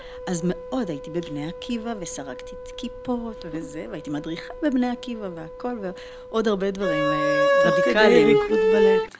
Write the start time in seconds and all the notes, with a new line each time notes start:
0.00 B4
6.81 C#5
7.98 G#4
8.49 A4